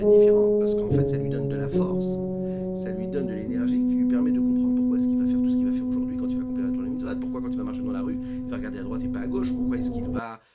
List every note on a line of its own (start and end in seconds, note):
0.00 0.87 G#3
0.91 1.72 C#3
1.72 3.46 F#3
3.46 10.19 B3